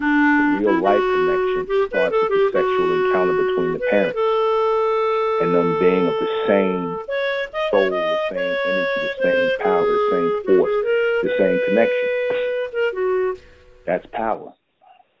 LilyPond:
\new Staff \with { instrumentName = "clarinet" } { \time 4/4 \tempo 4 = 144 d'4. e'8 fis'2 | g'8 b'8 a'8 g'8 fis'2~ | fis'4 b'4 a'2~ | a'1~ |
a'4 cis''4 dis''8 cis''8 dis''4 | cis''2 c''4 gis'4~ | gis'4 fis'8 gis'8 ais'4 b'4~ | b'2~ b'8 ais'8 fis'4 | }